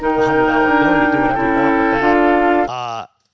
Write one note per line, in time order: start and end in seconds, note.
0.00 0.66 D#3
0.00 1.33 D#4
0.00 1.34 A#4
0.00 2.00 G5
0.66 1.32 D4
1.34 2.00 C#4
1.34 1.99 E4
1.34 2.67 A4
1.99 2.67 D4
1.99 2.66 F4
1.99 2.67 F5